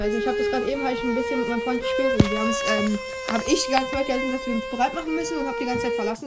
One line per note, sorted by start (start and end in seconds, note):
0.02 0.73 G#4
0.73 1.81 A#4
1.81 2.16 C5
2.16 2.88 C#5
2.88 5.05 C5
5.05 6.13 A#4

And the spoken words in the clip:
Also ich habe das gerade eben ich ein bisschen mit meinem Freund gespielt und wir haben es, ähm, habe ich die ganze Zeit gelesen, dass wir uns bereit machen müssen und habe die ganze Zeit verlassen.